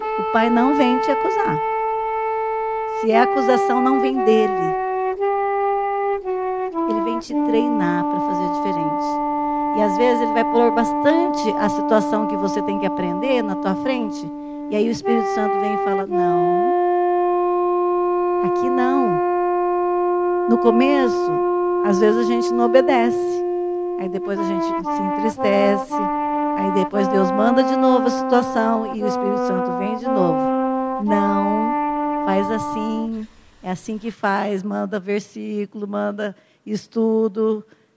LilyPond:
\new Staff \with { instrumentName = "saxophone" } { \time 4/4 \tempo 4 = 58 a'2. g'4 | fis'4 g'4 fis'8 e'8 d'4~ | d'1~ | d'2~ d'8 g'4 f'8~ |
f'1~ | f'2.~ f'8 e'8 | d'8 c'8 d'4 c'2 | b4 c'4 d'2 | }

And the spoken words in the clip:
o pai não vem te acusar. Se é acusação, não vem dele. Ele vem te treinar para fazer diferente. E às vezes ele vai pôr bastante a situação que você tem que aprender na tua frente, e aí o Espírito Santo vem e fala: "Não. Aqui não. No começo, às vezes a gente não obedece aí depois a gente se entristece, aí depois Deus manda de novo a situação e o Espírito Santo vem de novo. Não, faz assim, é assim que faz, manda versículo, manda estudo.